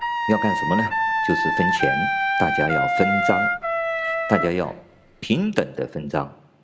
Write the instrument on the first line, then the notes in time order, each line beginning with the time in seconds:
trumpet
0.00 A#5
0.90 A5
1.79 G5
2.69 F5
3.62 E5